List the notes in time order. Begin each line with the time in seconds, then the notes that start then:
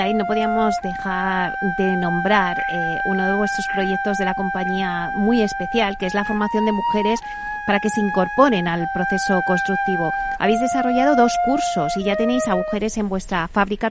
0.00 F5
0.80 G5
5.99 G#5
6.39 A#5
7.20 G#5
8.78 G5
10.40 F5
11.99 D#5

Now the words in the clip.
ahí no podíamos dejar de nombrar eh, uno de vuestros proyectos de la compañía muy especial, que es la formación de mujeres para que se incorporen al proceso constructivo. Habéis desarrollado dos cursos y ya tenéis a mujeres en vuestra fábrica